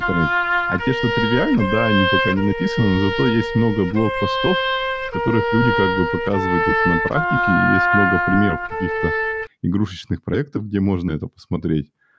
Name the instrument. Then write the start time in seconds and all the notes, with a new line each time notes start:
oboe
0.00 F4
0.78 A#4
1.59 C5
2.35 A#4
3.95 C5
5.12 A#4
6.32 A4
7.12 F4
8.69 A4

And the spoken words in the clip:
понять. А те, что тривиально, да, они пока не написаны, но зато есть много блог-постов, в которых люди как бы показывают это на практике, и есть много примеров каких-то игрушечных проектов, где можно это посмотреть.